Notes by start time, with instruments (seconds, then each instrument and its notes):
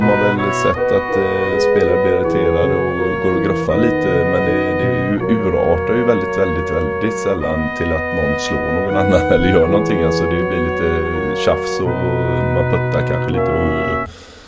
0.00 tuba B2, trombone D#4, horn F#4, trumpet B4
0.37 trombone E4, trumpet C#5
0.73 tuba B3, trombone F#4, horn B4, trumpet D#5
1.10 tuba A#3
1.50 tuba G#3, trombone B3
1.87 tuba F#3
2.22 tuba E3, horn G#4, trumpet C#5
2.62 tuba C#3
2.95 tuba F#3, trombone A#3, horn F#4
3.31 tuba E3
3.68 tuba D#3, trombone B3, trumpet D#5
4.07 tuba C#3
4.43 tuba D#3
4.81 tuba B2
5.19 tuba F#3, trombone A#3, trumpet C#5
7.40 trombone B3, tuba B3, trumpet D#5
8.87 tuba D#3, trumpet F#5
9.61 tuba E3, horn G#4, trumpet C#5
10.36 tuba F#3, horn F#4
11.10 trombone A#3
11.83 tuba B2, trombone D#4, trumpet B4
13.31 tuba A#3, trombone C#4, trumpet E5